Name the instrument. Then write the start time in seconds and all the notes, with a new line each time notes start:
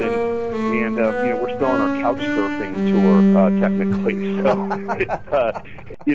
double bass
0.00 A#3
0.52 A3
1.06 B3
1.62 C#4
2.18 D4
2.73 G3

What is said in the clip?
and and um, you know, we're still on our couch surfing tour, uh, technically. So, it's, uh, you